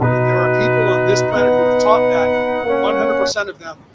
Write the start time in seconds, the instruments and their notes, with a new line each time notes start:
0.00 tuba B2, trombone D#4, horn F#4, trumpet B4
1.31 tuba B3, horn B4, trumpet F#5
2.62 tuba A#3, trombone C#4, horn C#5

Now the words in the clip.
And there are people on this planet who have taught that. 100% of them